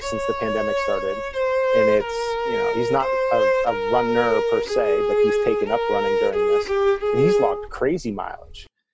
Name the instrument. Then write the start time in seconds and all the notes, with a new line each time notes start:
violin
0.00 C#5
1.33 C5
2.00 A#4
3.01 C5
3.66 A#4
4.68 G#4
5.66 A#4
6.32 G#4
6.68 G4
7.00 G#4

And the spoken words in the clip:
since the pandemic started and it's you know he's not a, a runner per se but he's taken up running during this and he's logged crazy mileage